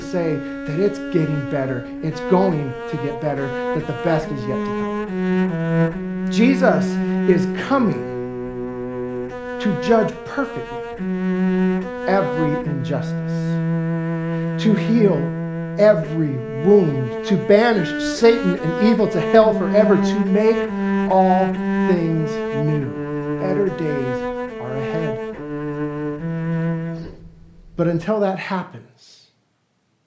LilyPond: \new Staff \with { instrumentName = "cello" } { \time 4/4 \tempo 4 = 71 cis'2~ cis'8 b8 ais4 | b8 ais8 gis4 fis8 e8 fis4~ | fis4 b,2 b4 | ais4 fis4 b4 e4~ |
e2. a4~ | a4 d'8 cis'8 b8 a8 g4 | a8 g8 fis8 g8 a4 d4 | b4 a4 d4 e4 | }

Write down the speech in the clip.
say that it's getting better. It's going to get better, that the best is yet to come. Jesus is coming to judge perfectly every injustice, to heal every wound, to banish Satan and evil to hell forever, to make all things new. Better days are ahead. But until that happens,